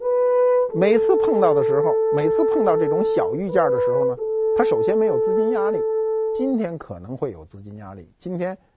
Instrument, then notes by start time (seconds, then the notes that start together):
horn
0.00 B4
0.70 A4
3.47 B4
4.18 A4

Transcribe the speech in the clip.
每次碰到的时候，每次碰到这种小玉件的时候呢，它首先没有资金压力。今天可能会有资金压力，今天